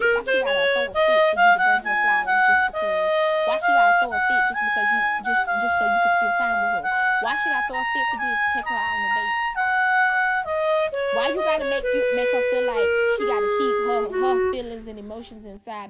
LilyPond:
\new Staff \with { instrumentName = "clarinet" } { \time 4/4 \tempo 4 = 132 ais'8 c''8 cis''4 dis''4 f''8 fis''8 | gis''4 fis''4 dis''2 | f''4 fis''4 gis''4. fis''8 | f''2. fis''4 |
gis''4 ais''4 gis''4 ais''4~ | ais''4 fis''2 dis''4 | cis''4 dis''8 cis''8 b'2 | ais'4 gis'2 fis'4 | }